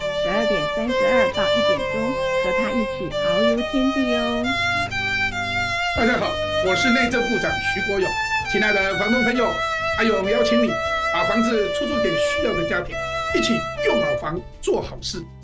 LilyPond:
\new Staff \with { instrumentName = "violin" } { \time 4/4 \tempo 4 = 135 d''2 c''4 d''4 | c''2. d''4 | dis''2 f''4 g''4 | f''2 dis''4 f''4 |
g''2 a''4 g''4 | fis''4 e''2 d''4 | e''2 d''2~ | d''4 e''2 d''4 | }